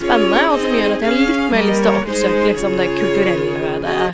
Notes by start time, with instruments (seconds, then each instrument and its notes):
0.00 cello C#4, viola F4, violin G#4 C#5
0.49 cello C4, viola D#4, violin D#5
1.02 viola C#4, cello C#4, violin F5
1.50 cello G3, viola A#3, violin A#4 D#5
1.80 violin C#5
2.04 cello G#3, viola D#4, violin G#4 C5
2.54 cello C#3, viola F4, violin C#5
3.84 viola F#4, violin D#5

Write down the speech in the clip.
spennende, og som gjør at jeg har litt mer lyst til å oppsøke liksom, det kulturelle ved det.